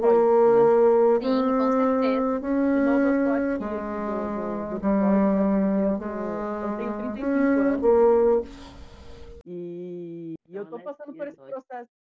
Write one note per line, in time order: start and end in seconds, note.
0.00 1.20 A#3
1.21 2.41 C4
2.41 3.59 C#4
3.59 4.79 G#3
4.81 5.98 G3
5.98 7.17 G#3
7.17 7.77 C#4
7.81 8.41 A#3